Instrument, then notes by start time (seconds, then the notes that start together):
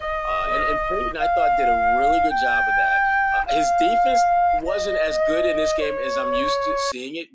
flute
0.00 D#5
1.19 F5
2.29 G5
3.46 F5
4.64 D#5
5.80 C#5